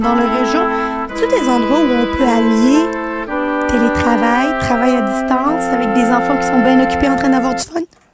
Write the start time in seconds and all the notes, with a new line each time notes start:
0.00 A3 C4 E4 A4
1.08 G#3 E4 B4
2.17 A3 C5
2.72 A4
3.26 B3 D4 G4 D5
4.34 C4 E5
5.45 F3 A4 F5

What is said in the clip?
dans leur région. A des endroits où on peut allier télétravail, travail à distance avec des enfants qui sont bien occupés en train d'avoir du fun?